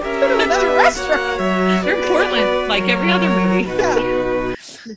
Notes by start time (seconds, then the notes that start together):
0.00 C#4 G4 A#4 E5
0.46 B3 B4
0.94 A#3 F#4 C#5 F#5
1.38 F#3 E5
1.82 B3 B4 D5
2.71 F#3 A#4 C#5
3.65 B2 D#4 F#4 B4